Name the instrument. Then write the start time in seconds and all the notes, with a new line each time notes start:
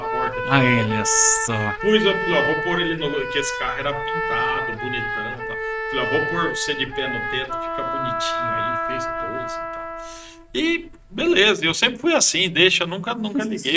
oboe
0.00 A4
0.32 B4
0.88 A4
1.49 G#4
1.78 A4
2.99 B4
3.90 A4
4.76 G#4
5.38 A4
6.90 G#4
7.48 E4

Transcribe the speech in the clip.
porta. Aí, olha só. Pus, eu falei, ó, vou pôr ele no. que esse carro era pintado, bonitão e tal. Falei, ó, vou pôr você de pé no teto, fica bonitinho aí, fez pose e tal. E beleza, eu sempre fui assim, deixa, nunca, nunca liguei.